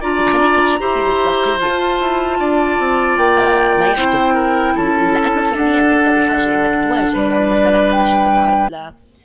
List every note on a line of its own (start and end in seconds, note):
0.00 0.80 D4
0.00 0.78 F4
0.00 0.79 D5
0.00 1.60 A#5
0.78 1.59 E4
0.78 1.57 G4
0.78 2.37 C5
1.59 1.99 F4
1.59 3.96 F4
1.59 3.18 A5
2.00 2.39 E4
2.39 2.78 D4
2.39 3.97 D5
2.78 3.17 C4
3.17 3.95 A#3
3.17 4.75 G5
3.95 4.74 C4
3.95 5.54 E4
3.95 4.34 C5
4.34 4.73 A#4
4.75 5.53 C#4
4.75 7.12 A4
4.75 5.55 A5
5.53 6.30 D4
5.53 8.69 D4
5.53 7.14 F#5
6.30 7.09 D3
7.13 8.69 G3
7.13 8.69 B4
7.13 7.91 D5
7.91 8.69 G5